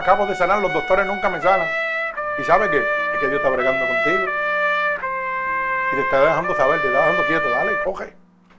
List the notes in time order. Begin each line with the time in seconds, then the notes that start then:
0.01 F#5
1.41 E5
2.16 D5
3.58 E5
4.26 D5
5.02 C5
6.43 D5